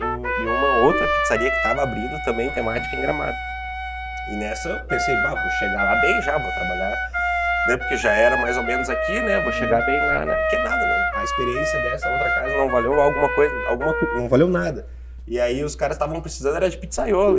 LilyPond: \new Staff \with { instrumentName = "trumpet" } { \time 4/4 \tempo 4 = 135 a'8 b'8 cis''4 d''4 e''4 | fis''1~ | fis''2. f''4 | fis''4 f''4 fis''2 |
f''4. fis''8 gis''4 fis''8 f''8 | dis''2 f''4 dis''4 | f''4 cis''4 dis''4 f''4 | dis''8 cis''8 b'2 ais'4 | }